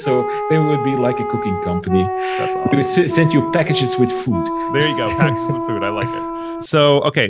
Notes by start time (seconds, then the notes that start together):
0.00 G#4
1.83 F#4
3.05 E4
3.63 F#4
4.26 E4